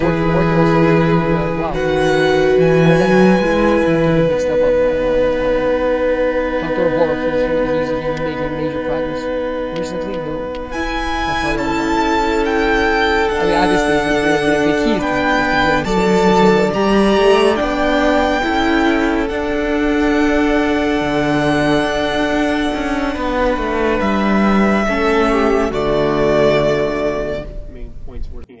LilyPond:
<<
  \new Staff \with { instrumentName = "violin" } { \time 4/4 \tempo 4 = 70 b'2 fis''4 gis''4~ | gis''4 fis''2.~ | fis''1~ | fis''8 gis''4 a''4 g''4 fis''8~ |
fis''4. g''4 a''4 ais''8~ | ais''8 g''2 fis''4.~ | fis''1 | e''2 d''2 | }
  \new Staff \with { instrumentName = "violin" } { \time 4/4 gis'2 b'2~ | b'1~ | b'1~ | b'4. a'2~ a'8~ |
a'4. b'4 d''4.~ | d''4. a'2~ a'8~ | a'2. b'4~ | b'4 a'8 g'8 fis'2 | }
  \new Staff \with { instrumentName = "viola" } { \time 4/4 e'2 fis'2 | e'4 dis'2.~ | dis'1~ | dis'8 e'2. d'8~ |
d'2~ d'8 a'4 g'8~ | g'8 d'4 e'4 d'4.~ | d'1~ | d'4 cis'4 a2 | }
  \new Staff \with { instrumentName = "cello" } { \time 4/4 e2 dis4 e8 fis8 | gis8 e8 b2.~ | b1~ | b8 e'4 cis'2 d'8~ |
d'4. b4 fis4 g8 | a8 b4 cis'4 d'4.~ | d'8 d4 d'4 cis'8 b8 a8 | g4 a4 d2 | }
>>